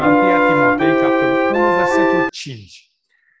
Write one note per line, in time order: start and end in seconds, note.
0.00 0.78 D4
0.00 0.76 F4
0.00 0.77 B4
0.00 0.78 F5
0.78 1.53 E4
0.78 1.55 G4
0.78 2.29 C5
0.78 1.53 G5
1.53 1.91 F4
1.53 1.90 F4
1.53 2.29 A5
1.90 2.28 E4
1.90 2.28 G4